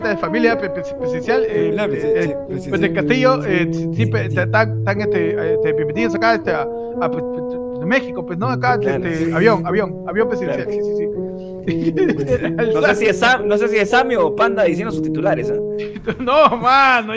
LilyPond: \new Staff \with { instrumentName = "tuba" } { \time 4/4 \tempo 4 = 121 e'8 dis'8 cis'4 b8 a8 gis4 | a8 cis'8 fis8 e8 d4 e4 | a,2 gis4 a4 | e'4 ais4 b2~ |
b4 b,8 gis8 fis8 e4 fis8~ | fis8 b4 gis4 fis4 e8 | dis8 cis8 e8 a8 gis8 fis8 gis4 | ais8 gis8 g8 f8 dis4 gis4 | }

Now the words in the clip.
de familia pre- pre- presidencial, eh, eh, eh, pues de Castillo, eh, sí, están, están, este, bienvenidos acá este, a, a, pues, pues, México, pues, ¿no? Acá, Claro. este, avión, avión, avión presidencial, Claro. sí, sí, sí. No sé, si es Sam, no sé si es Sammy o Panda diciendo sus titulares, ¿ah? No, mano,